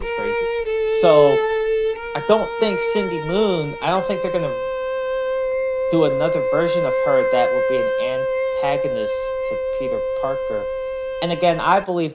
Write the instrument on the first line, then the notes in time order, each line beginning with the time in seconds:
violin
0.01 A#4
0.65 A4
1.95 A#4
3.95 C5